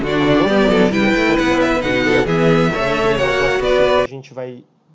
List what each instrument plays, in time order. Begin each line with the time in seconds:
0.00 cello D3, viola D4, violin F#4
0.06 violin D5
0.44 cello G3, viola B3, violin G4
0.69 cello F#3, violin A4
0.90 cello G3, viola E4, violin B4 G5
1.15 cello A3
1.37 cello B3, violin F#5
1.60 violin E5
1.80 cello B2, viola D#4, violin F#5
2.04 violin A4
2.25 cello E3, viola B3, violin G#4 E5
2.72 cello A3, viola A4, violin C#5
3.17 cello A#3, viola F#4, violin F#5
3.60 cello B3, violin B4 D5